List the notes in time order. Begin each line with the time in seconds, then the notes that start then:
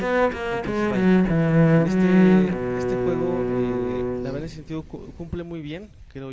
0.00 B3
0.32 A#3
0.66 G#3
0.94 F#3
1.29 E3
1.86 F#3
2.51 B2